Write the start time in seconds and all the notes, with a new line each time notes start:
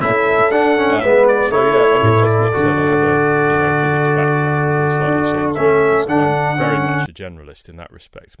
0.00 C#4 E4 A4 E5
0.50 D4 F#5
0.77 C#4
1.00 G#3 B3 B4 E5
1.27 D5
1.49 A3 E4 A4 C#5
2.01 A2
2.24 D5
2.52 D3 F#4
5.04 D4
5.54 A3 C#4 E5
6.06 D3 D4 F#5
6.56 C#4